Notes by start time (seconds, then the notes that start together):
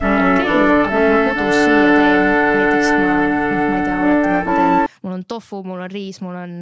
0.00 G3 C#4 A4 E5
0.20 F#3
0.44 E3 D4 D5
0.67 D3
0.88 A3 C#4 E5
1.33 D3 D4 F#5
3.99 D4
4.21 G5
4.43 C#4 E4 A5